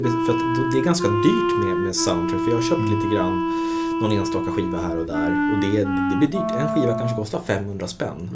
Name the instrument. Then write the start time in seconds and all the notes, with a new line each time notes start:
clarinet
0.00 E4
0.96 F4
1.93 E4
5.09 D4
5.79 C#4
6.29 A3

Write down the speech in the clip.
för det är ganska dyrt med, med soundtrack. För jag har köpt Mm. lite grann någon enstaka skiva här och där. Och det, det blir dyrt. En skiva kanske kostar 500 spänn.